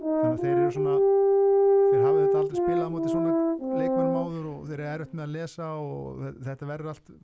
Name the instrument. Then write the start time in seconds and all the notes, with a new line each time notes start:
horn
0.00 D#4
0.37 F4
0.74 G4
2.52 F4
2.88 E4
3.58 C4